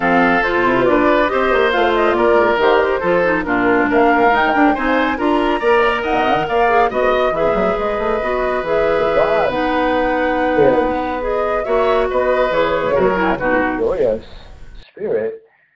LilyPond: <<
  \new Staff \with { instrumentName = "flute" } { \time 4/4 \tempo 4 = 139 f''4 c''4 d''4 dis''4 | f''8 dis''8 d''4 c''2 | ais'4 f''4 g''4 gis''4 | ais''2 fis''4 f''4 |
dis''4 e''4 dis''2 | e''2 fis''2~ | fis''2 dis''4 e''4 | dis''4 cis''2 b'4 | }
  \new Staff \with { instrumentName = "oboe" } { \time 4/4 a'2 b'4 c''4~ | c''4 ais'2 a'4 | f'4 ais'2 c''4 | ais'4 d''4 dis''4 d''4 |
dis''4 b'2.~ | b'1~ | b'2. cis''4 | b'2 ais'4 fis'4 | }
  \new Staff \with { instrumentName = "clarinet" } { \time 4/4 c'4 f'2 g'4 | f'2 g'4 f'8 dis'8 | d'2 dis'8 d'8 dis'4 | f'4 ais'2~ ais'8 gis'8 |
fis'4 gis'2 fis'4 | gis'2 dis'2~ | dis'2 gis'4 fis'4~ | fis'4 gis'4 fis'8 e'8 dis'4 | }
  \new Staff \with { instrumentName = "bassoon" } { \time 4/4 f4 f'8 e'8 d'4 c'8 ais8 | a4 ais4 dis4 f4 | ais,4 ais4 dis'8 d'8 c'4 | d'4 ais4 dis'4 ais4 |
b4 e8 fis8 gis8 a8 b4 | e2 b2~ | b2. ais4 | b4 e4 fis4 b,4 | }
>>